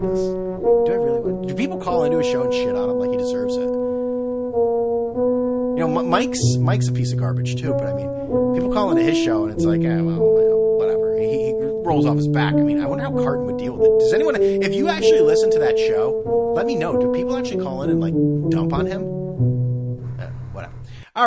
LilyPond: \new Staff \with { instrumentName = "tuba" } { \time 4/4 \tempo 4 = 96 fis4 ais4 fis4 b4~ | b2.~ b16 ais8.~ | ais16 b2 b,4.~ b,16~ | b,16 cis'4 b4 e'4 e8.~ |
e16 a2~ a8. d4 | d'8 cis'8 b4 a4 g4 | a2 ais4 b4 | fis8 e8 d8 e8 fis4 b,4 | }